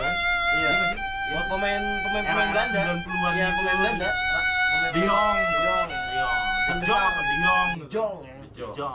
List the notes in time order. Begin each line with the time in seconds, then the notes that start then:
0.00 F5
0.96 G5
3.09 G#5
4.00 F#5
4.92 E5
5.89 F#5
6.81 G#5